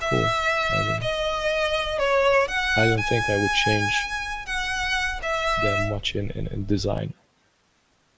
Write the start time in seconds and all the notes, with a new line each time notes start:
0.00 E5
1.01 D#5
1.98 C#5
2.47 F#5
2.97 G#5
4.46 F#5
5.22 E5